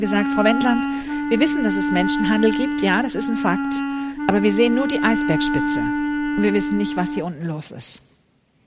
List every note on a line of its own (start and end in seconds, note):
0.00 1.03 C#4
1.05 3.12 D4
3.12 4.15 C#4
4.15 7.25 D4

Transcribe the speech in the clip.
gesagt, Frau Wendland, wir wissen, dass es Menschenhandel gibt, ja, das ist ein Fakt, aber wir sehen nur die Eisbergspitze und wir wissen nicht, was hier unten los ist.